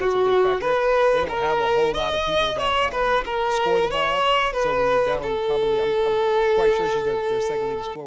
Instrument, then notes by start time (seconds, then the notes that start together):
violin
0.00 F#4
0.61 B4
1.28 A#4
1.94 D#5
2.58 C#5
2.91 B4
3.25 A#4
3.90 C#5
4.53 B4
5.22 A4